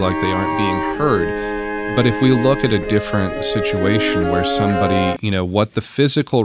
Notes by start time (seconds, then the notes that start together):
0.00 D#4 G4 C#5 A#5
0.93 G#3 D#4 C5 G#5
2.83 G#4 D#5
3.29 C#4 G#4
3.76 C4 D#4
4.22 C#4 F5
4.71 C4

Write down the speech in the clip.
like they aren't being heard. But if we look at a different situation where somebody you know what the physical